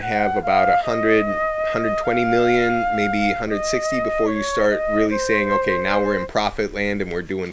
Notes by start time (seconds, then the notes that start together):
0.00 F#5
0.41 F5
0.82 D#5
2.03 F5
3.46 D#5
4.26 C#5
4.68 D#5
5.10 C5